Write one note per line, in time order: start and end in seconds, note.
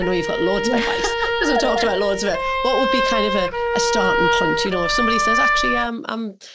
0.00 2.33 A#4
2.33 3.50 C5
3.51 4.69 A#4
4.70 5.87 D5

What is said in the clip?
I know you've got loads of advice because we've talked about loads of it. What would be kind of a, a starting point? You know, if somebody says, actually, um, I'm